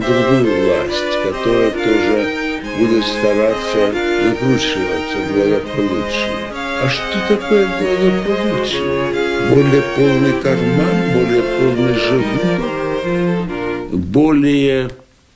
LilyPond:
<<
  \new Staff \with { instrumentName = "violin" } { \time 4/4 \tempo 4 = 138 e''4 c''4 d''4 dis''4 | f''4 g''4 gis''2 | dis''4 f''4 g''2~ | g''4 dis''2 f''4 |
fis''4 f''4 dis''2 | cis''4 f''4 g''2 | f''2. d''4 | dis''8 d''8 c''2 ais'4 | }
  \new Staff \with { instrumentName = "violin" } { \time 4/4 c''4 a'4 b'4 c''4 | ais'2 c''2~ | c''4 ais'2.~ | ais'4 c''2 cis''4 |
dis''4 cis''2 c''4 | gis'2 cis''4 c''8 g'8 | a'2 c''4 ais'4~ | ais'2~ ais'8 a'8 f'4 | }
  \new Staff \with { instrumentName = "viola" } { \time 4/4 g'4 f'2 g'4 | f'4 dis'2. | gis'4 f'4 dis'2~ | dis'2 gis'2~ |
gis'2 ais'4 gis'8 fis'8 | f'2. e'4 | c'2 f'2 | dis'8 f'8 g'4 f'8. dis'16 d'4 | }
  \new Staff \with { instrumentName = "cello" } { \time 4/4 c'4 f'8 e'8 d'4 c'4 | d'4 dis'4 gis2 | c'4 d'4 dis'2 | dis4 gis2 cis'4 |
c'4 cis'4 fis4 gis4 | cis4 cis'4 ais4 c'4 | f2 a4 ais8 a8 | g8 f8 dis4 f4 ais,4 | }
>>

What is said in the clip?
другую власть, которая тоже будет стараться выкручиваться благополучно. А что такое благополучие? Более полный карман, более полный желудок, более